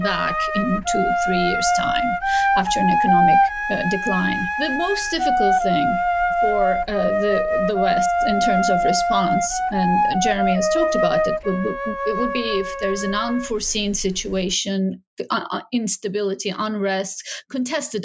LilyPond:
\new Staff \with { instrumentName = "flute" } { \time 4/4 \tempo 4 = 142 dis''2 f''2~ | f''4~ f''16 g''4 gis''4 g''8.~ | g''16 gis''2.~ gis''8.~ | gis''16 fis''4 f''2~ f''8.~ |
f''16 dis''2 f''4.~ f''16~ | f''2~ f''8 fis''8 gis''4 | fis''8 f''8 dis''2 cis''4~ | cis''1 | }